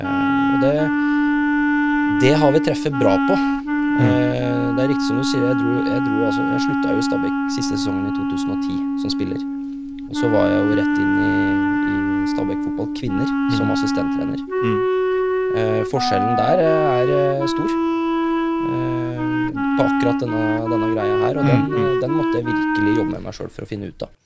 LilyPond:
\new Staff \with { instrumentName = "clarinet" } { \time 4/4 \tempo 4 = 83 cis'4 d'2. | cis'4 d'4 cis'2~ | cis'1~ | cis'2 d'2~ |
d'2 cis'2 | fis'2 b4 fis'4 | e'2~ e'8 dis'8 cis'4 | dis'8 e'8 fis'8 cis'8 fis'8 e'8 dis'4 | }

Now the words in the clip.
og det, det har vi treffet bra på. Mm. det er riktig som du sier. Jeg, dro, jeg, dro, altså, jeg slutta jo i Stabæk siste sesongen i 2010 som spiller. Og så var jeg jo rett inn i, i Stabæk fotball kvinner mm. som assistenttrener. Mm. Eh, forskjellen der eh, er eh, stor eh, på akkurat denne, denne, greia her. Og mm. den, mm. den, måtte jeg virkelig jobbe med meg sjøl for å finne ut av.